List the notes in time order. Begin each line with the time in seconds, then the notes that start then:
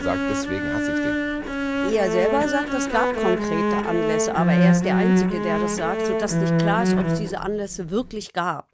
0.00 C#4
0.44 D4
1.47 C#4
1.92 A3
2.44 D4
2.67 C#4
2.90 B3
3.14 A3
3.37 G#3
3.84 A3
4.36 F3
4.81 F#3
5.29 G#3
5.80 A3
6.30 E3
6.77 F#3
7.01 E3